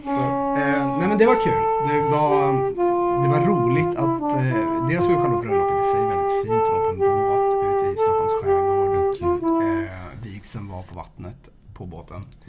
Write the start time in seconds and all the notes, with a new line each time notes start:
0.00 C#4
1.22 A4
2.24 G4
2.72 F4
3.95 E4
4.19 D4
4.46 E4
4.93 F4
5.45 G4
6.45 A4
6.95 G4
7.94 A4
8.41 G4
9.17 F4
9.39 E4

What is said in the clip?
Eh, nej men det var kul. Det var, det var roligt att, eh, dels var ju själva bröllopet i sig väldigt fint. Det var på en båt ute i Stockholms skärgård. Gud. Eh, vigseln var på vattnet, på båten.